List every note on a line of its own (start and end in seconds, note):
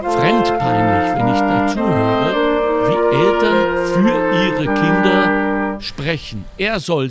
0.00 0.61 A3
0.00 0.58 F4
0.00 0.58 C5
0.00 1.75 F5
0.58 1.16 F3
0.58 1.17 D#4
0.58 1.15 A4
1.16 1.74 G3
1.16 1.75 D4
1.16 1.75 A#4
1.75 2.33 A3
1.75 2.30 C4
1.75 2.91 C5
1.75 2.31 D#5
2.30 3.48 A#3
2.30 2.59 D4
2.30 3.47 D5
2.63 2.92 D#4
2.92 4.06 F4
2.92 4.03 A#4
3.49 4.64 F3
3.49 4.62 C5
4.03 4.62 D#4
4.03 4.61 A4
4.62 5.80 G3
4.62 5.77 D4
4.62 5.81 G4
4.62 5.78 A#4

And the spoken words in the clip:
fremdpeinlich, wenn ich dazu höre, wie Eltern für ihre Kinder sprechen. Er soll,